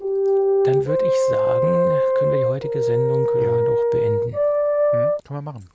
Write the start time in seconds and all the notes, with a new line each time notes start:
0.00 G4
0.85 C5
2.60 A#4
4.33 D5